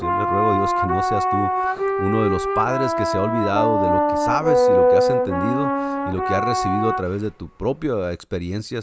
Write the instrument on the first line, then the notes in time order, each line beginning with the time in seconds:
trombone
0.00 F4
0.88 F#4
1.76 G4
2.65 E4
3.53 D4
4.41 B3
5.27 C#4
6.16 F#4